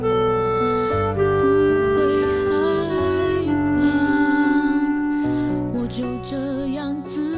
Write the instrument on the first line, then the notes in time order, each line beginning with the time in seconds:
clarinet
0.00 A4
1.15 G4
2.86 F#4
3.44 D4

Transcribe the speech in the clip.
不会害怕我就这样子